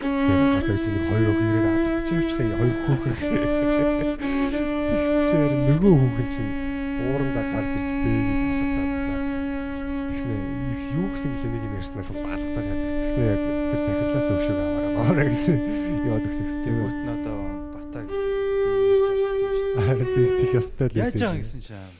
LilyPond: \new Staff \with { instrumentName = "viola" } { \time 4/4 \tempo 4 = 93 cis'4 e'2.~ | e'4 d'4. cis'8 d'4~ | d'4 cis'2.~ | cis'1~ |
cis'2~ cis'8. d'4~ d'16~ | d'1~ | d'1 | g'2. fis'4 | }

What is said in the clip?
Сэрэн гадаа үгүй нэг хоёр өхөө ирээд алгатчих явчих хоёр хүүхэн. Тэгсэн чинь нөгөө хүүхэн чинь уурандаа гарч ирж бэгийг алгадаад за Тэгснэ юу гэсэн гэлээ нэг юм ярьснаа шууд баалгатаа шаацсан. Тэгснэ яг тэр захирлаас өшөөг аваараа маараа гэсэн яваад өгсөн. Тэнгүүт нь одоо батаг би ирж алгатах нь шүү дээ. Харин тийм тийх ёстой л Яаж байгаа гэсэн чинь